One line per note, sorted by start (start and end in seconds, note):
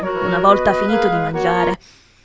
0.00 0.11 F#3
0.00 0.88 F#4
0.00 0.47 A#4
0.00 0.45 C#5
0.13 0.24 E3
0.24 0.45 F#3
0.45 0.88 B3
0.45 1.34 B4
0.45 0.88 D#5
0.88 1.10 A#3
0.88 1.32 G#4
0.88 1.31 F5
1.10 1.31 G#3
1.31 1.74 A#3
1.31 1.53 F#4
1.31 1.74 C#5
1.31 1.53 F#5
1.56 1.74 F4
1.56 1.74 A#5